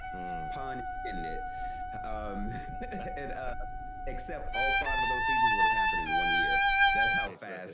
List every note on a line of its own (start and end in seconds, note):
0.00 4.53 F#5
4.53 4.83 G5
4.85 6.06 A5
6.06 7.27 G5